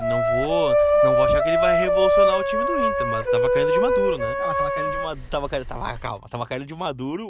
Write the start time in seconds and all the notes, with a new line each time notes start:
0.00 E5
0.48 D5
1.39 E5
1.86 D5
2.31 C#5
3.25 B4
4.17 C#5